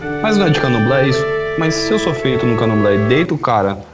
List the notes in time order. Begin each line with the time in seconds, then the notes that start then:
0.00 D3 A4 D5 F#5
0.53 G5
1.08 A3 E5
1.66 E4
2.16 A4 C#5
2.72 G4